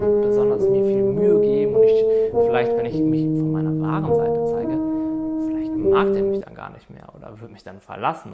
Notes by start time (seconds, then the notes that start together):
0.00 G#3
0.59 G3
1.15 G#3
1.72 A3
2.33 A#3
2.90 D#3
4.07 A#3
4.63 D#4
5.83 G3